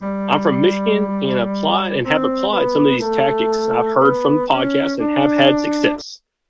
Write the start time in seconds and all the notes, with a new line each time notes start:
0.00 G3
2.03 C4
2.50 B3
2.99 A3
3.98 B3
4.50 C#4
4.97 D4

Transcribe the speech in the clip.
I'm from Michigan and applied and have applied some of these tactics I've heard from the podcast and have had success.